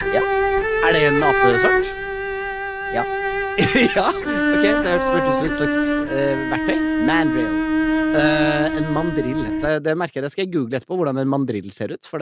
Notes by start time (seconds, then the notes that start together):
0.01 G4
0.61 A4
1.21 G4
1.51 F#4
1.80 G4
4.24 D4
4.84 C4
5.47 D4
6.06 D#4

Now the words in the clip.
Ja. Er det en apesort? Ja. ja, ok, det hørtes ut som et slags uh, verktøy. Mandrill. Uh, en mandrill. Det, det merker jeg, det skal jeg google etterpå, hvordan en mandrill ser ut, for